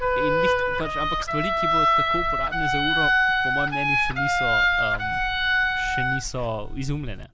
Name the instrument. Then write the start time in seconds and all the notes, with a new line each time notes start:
oboe
0.00 B4
0.83 D#5
1.27 E5
2.51 F#5
3.71 G#5
4.15 F5
4.98 F#5